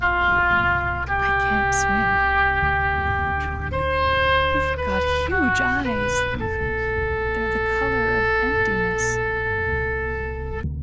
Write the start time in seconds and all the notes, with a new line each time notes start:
0.00 F4
1.07 G4
3.71 C5
4.77 B4
5.30 F#4
5.84 B4
6.39 A4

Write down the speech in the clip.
clear the mind. I can't swim. Who are you trying to kid? You've got huge eyes. You think so? They're the color of emptiness. Thanks.